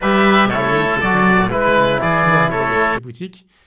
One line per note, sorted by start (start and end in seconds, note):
0.00 0.50 G3
0.00 0.52 G4
0.00 0.48 B4
0.00 0.49 E5
0.48 1.00 A3
0.48 1.03 E4
0.48 1.48 A4
0.48 0.99 C#5
1.00 1.47 F#3
1.00 1.50 F#4
1.00 1.50 D5
1.47 1.97 G#3
1.47 2.99 E4
1.47 2.00 B4
1.47 2.01 B4
2.01 2.52 E3
2.01 2.51 G#4
2.01 2.50 D5
2.50 2.99 A3
2.50 2.99 A4
2.50 2.99 C#5